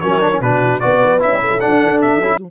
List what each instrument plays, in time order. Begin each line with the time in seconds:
0.00 tuba F#3, trombone C#4, horn A#4, trumpet C#5
0.20 trombone D4
0.32 trombone C#4
0.40 tuba B2, trombone D4, horn F#4, trumpet B4
0.79 tuba B3, trombone F#4, horn B4, trumpet D5
1.19 tuba C#4, trombone E4, trumpet E5
1.40 horn A4
1.60 trombone D4, tuba D4, trumpet F#5
2.01 trumpet E5
2.20 tuba C#4, trombone E4